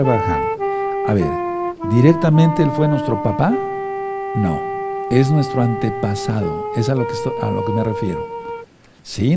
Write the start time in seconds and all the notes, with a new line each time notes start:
0.02 A4
0.56 G4
1.15 F4
1.76 E4
2.29 D4
3.46 G4
6.35 G#4
6.93 A#4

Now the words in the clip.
Abraham. A ver, ¿directamente él fue nuestro papá? No, es nuestro antepasado. Es a lo que, a lo que me refiero. Sí,